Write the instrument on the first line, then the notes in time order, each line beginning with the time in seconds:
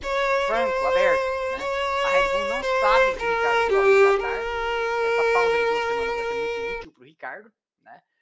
violin
0.02 C#5
0.53 C5
1.58 C#5
2.62 C5
3.19 A#4
3.69 G4
4.19 A#4